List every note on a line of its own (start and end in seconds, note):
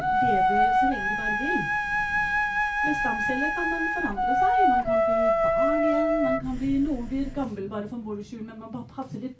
0.00 0.90 F#5
0.90 4.11 G#5
4.14 4.82 F#5
4.84 6.44 E5